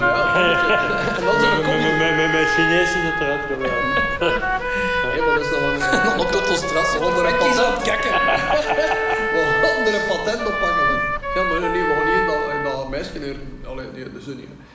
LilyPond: \new Staff \with { instrumentName = "oboe" } { \time 4/4 \tempo 4 = 150 f'2. ais'4 | gis'1~ | gis'4 cis''4. b'8 fis'8 b'8~ | b'4 ais'8 b'4 fis'4 b'8~ |
b'8 cis''4 b'2 cis''8~ | cis''4. a'2~ a'8~ | a'2 d''2 | cis''4 a'2. | }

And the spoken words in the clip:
Ah ja, en dan zo'n combi. met, met, met mijn Chinees is het eruit gegaan. Hé, maar dat is nog een, Dan op tot straat zit Onder een is aan het patent. kakken. we gaan er een patent op pakken. Man. Ja, maar nee, we gaan niet in dat, in dat meisje neer. Allee, nee, dat is niet.